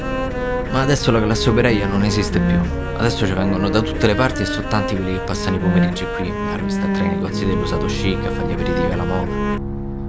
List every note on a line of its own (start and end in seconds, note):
0.00 0.31 C4
0.31 0.64 B3
0.68 0.97 C4
0.97 1.30 A#3
1.33 1.66 G#3
1.67 2.00 G3
2.01 2.31 G#3
2.31 2.64 F3
2.66 3.29 A#3
3.29 3.95 D#3
3.97 4.30 D#4
4.32 4.63 D4
4.63 4.96 C4
4.98 5.30 A#3
5.31 5.60 G#3
5.60 5.93 F3
5.93 6.25 A#3
6.25 6.58 G#3
6.60 7.26 G3
7.29 7.94 G#3
7.94 8.59 A#3
8.59 8.92 B3
8.94 9.27 A#3
9.27 9.58 G#3